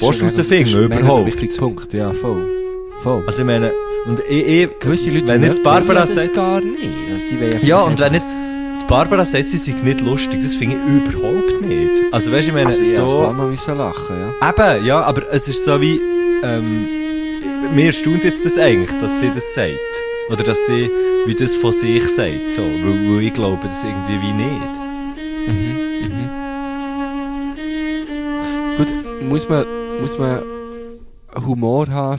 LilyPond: \new Staff \with { instrumentName = "viola" } { \time 4/4 \tempo 4 = 62 f'2 fis'4 gis'4~ | gis'4 f'2 dis'4 | cis'2 c'4 cis'8 fis'8 | f'8 dis'8 f'8 fis'16 g'16 gis'2 |
fis'8 f'8 dis'4 cis'8 dis'8 f'8 cis'8 | ais'4 gis'8 fis'8 f'4 dis'4 | cis'2 dis'4 cis'4~ | cis'8 dis'8 d'4 ais2 | }